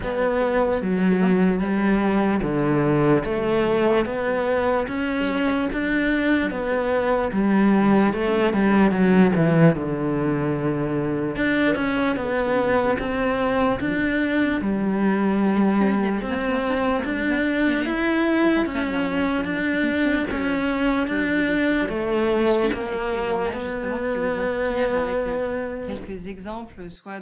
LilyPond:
\new Staff \with { instrumentName = "cello" } { \time 4/4 \tempo 4 = 74 b4 fis4 g4 d4 | a4 b4 cis'4 d'4 | b4 g4 a8 g8 fis8 e8 | d2 d'8 cis'8 b4 |
c'4 d'4 g2 | c'4 d'4 e'4 cis'4 | d'4 cis'4 d'4 a4 | ais4 b2. | }